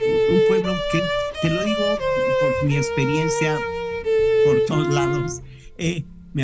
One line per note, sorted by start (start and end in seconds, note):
0.00 0.63 A4
0.63 1.31 D5
1.34 1.66 D#5
1.66 1.99 D5
1.99 2.66 C5
2.69 4.03 A#4
4.03 4.71 A4
4.71 5.38 F4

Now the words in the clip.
un pueblo que, te lo digo por mi experiencia por todos lados, eh, me